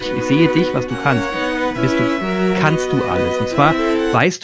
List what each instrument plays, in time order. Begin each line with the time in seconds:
0.00 cello B3, viola D#4, violin F#4 B4
0.87 cello A#3, viola C#4, violin F#5
1.09 violin C#5
1.31 cello B3, viola D#4
1.54 violin B4
1.74 cello C#4, viola E4, violin E5
2.20 cello F#3, viola F#4, violin A#4
2.65 cello B3, violin B4 D#5
3.50 cello C4, viola E4, violin E5
3.76 violin A4
3.98 violin F#5